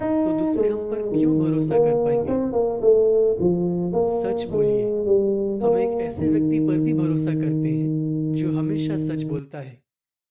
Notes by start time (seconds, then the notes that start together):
0.00 D#4
0.56 G#3
1.11 D#3
1.70 A#3
2.27 C4
2.52 A#3
2.81 A3
3.39 F3
3.92 A#3
4.50 G#3
5.05 G3
5.60 A#3
6.17 D#3